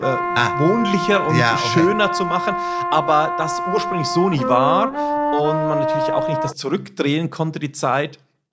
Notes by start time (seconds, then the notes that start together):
0.01 F4
4.37 C4
4.91 D4
5.42 D#4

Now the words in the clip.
äh, ah. wohnlicher und ja, okay. schöner zu machen. Aber das ursprünglich so nicht war und man natürlich auch nicht das zurückdrehen konnte, die Zeit